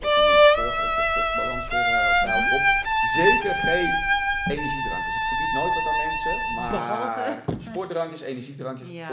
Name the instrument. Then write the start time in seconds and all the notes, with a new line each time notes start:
violin
0.03 D5
0.55 E5
1.70 F5
2.26 G5
2.84 A5
3.41 G5
4.56 A5